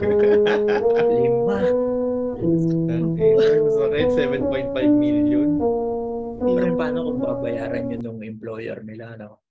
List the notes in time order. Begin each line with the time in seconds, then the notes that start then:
0.00 G#3
0.80 A#3
1.58 B3
2.41 E3
3.18 A3
3.98 B3
4.40 C#4
4.80 D4
5.59 A#3
6.40 B3
7.18 C#4